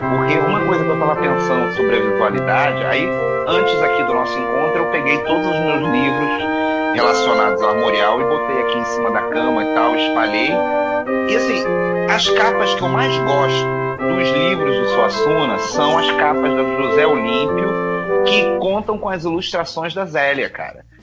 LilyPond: <<
  \new Staff \with { instrumentName = "trumpet" } { \time 4/4 \tempo 4 = 103 c''2 d''2 | e''2 f''4 d''4~ | d''4 g''4 gis''4 g''4 | f''4 dis''4 d''2 |
g''2. dis''4 | d''8 dis''16 f''16 d''4 c''2 | e''4 d''4 c''4 d''4 | e''2 d''2 | }
  \new Staff \with { instrumentName = "horn" } { \time 4/4 g'4 c''2 b'4 | c''2. ais'4~ | ais'1 | c''2 ais'2~ |
ais'4. c''8 d''4 c''4~ | c''4 b'4 g'2 | c''4 b'4 a'4 g'4~ | g'4 a'2 g'8 f'8 | }
  \new Staff \with { instrumentName = "trombone" } { \time 4/4 e'4 g'4 a'4 g'4~ | g'2 f'2~ | f'4 dis'4 f'4 dis'4 | c'4 f'2. |
dis'2 d'4 g'4 | gis'4 g'8 f'8 e'2 | g'4. f'8 e'4 d'4 | c'2. b4 | }
  \new Staff \with { instrumentName = "tuba" } { \time 4/4 c8 d8 e4 f4 g4 | c4 c'8 ais8 a4 ais4~ | ais4 dis'4 d'4 dis'4 | a2 ais2 |
dis'2 b4 c'4 | f4 g4 c2 | c'4 g4 a4 b4 | c'4 a4 f4 g4 | }
>>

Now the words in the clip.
Porque uma coisa que eu tava pensando sobre a visualidade, aí antes aqui do nosso encontro, eu peguei todos os meus livros relacionados ao armorial e botei aqui em cima da cama e tal, espalhei. E assim, as capas que eu mais gosto dos livros do Suassuna são as capas da José Olímpio que contam com as ilustrações da Zélia, cara.